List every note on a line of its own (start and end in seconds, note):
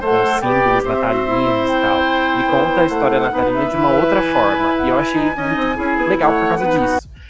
0.00 0.42 A3
0.00 0.43 A4
0.00 0.41 C5
0.00 0.40 F#5
0.40 0.83 B3
0.40 1.06 G4
0.40 0.82 D5
0.40 0.81 G5
0.84 2.46 C4
0.84 3.31 C5
0.84 1.67 E5
1.06 1.27 F#4
1.27 3.28 E4
1.67 2.88 G5
2.46 2.87 B3
2.88 3.30 A3
2.88 3.50 F#5
3.28 3.72 B3
3.28 3.69 D#4
3.28 5.36 B4
3.54 4.14 E5
3.70 4.54 E3
3.70 5.35 E4
4.14 4.75 G#5
4.56 5.13 E4
4.77 4.94 F#5
4.94 6.17 G#5
5.13 5.34 D#4
5.36 5.56 C#4
5.36 5.74 D#4
5.36 5.76 D#5
5.56 5.76 C4
5.74 5.96 C#4
5.74 6.56 E4
5.74 6.17 G#4
5.96 6.17 B3
6.18 6.60 A3
6.18 6.58 C#5
6.18 6.99 F#5
6.58 6.99 B3
6.58 6.99 D#4
6.58 6.79 B4
6.81 6.99 F#4